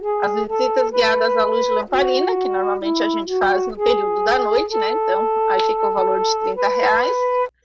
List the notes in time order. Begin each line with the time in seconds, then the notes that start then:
0.00 G#4
0.46 A4
0.90 B4
1.88 F#4
2.79 E4
3.24 F#4
3.75 G#4
4.68 A4
6.55 B4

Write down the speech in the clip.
as visitas guiadas à luz de lamparina, que normalmente a gente faz no período da noite, né, então aí fica o valor de 30 reais.